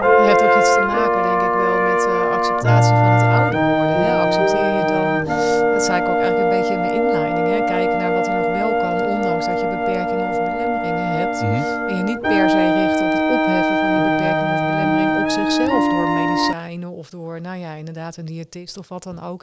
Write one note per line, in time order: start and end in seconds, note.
0.00 0.90 A3
0.00 2.64 F4
0.00 0.87 C5
0.00 0.89 F5
0.92 2.61 A#3
0.92 16.53 A#4
0.92 2.65 D5
2.61 3.48 A#2
2.61 3.52 D4
2.61 3.51 F5
3.50 3.93 D#3
3.50 5.23 D#4
3.50 5.25 G5
3.94 4.37 F3
4.37 4.78 G3
4.78 5.22 D#3
5.23 12.22 A#3
5.23 12.19 D4
5.23 12.23 F5
12.23 15.70 D#4
12.23 13.95 D#4
12.23 15.26 G5
13.95 14.81 D#3
14.81 15.68 D#4
15.26 15.67 G#5
15.67 16.53 D4
15.67 16.53 F4
15.67 16.53 A#5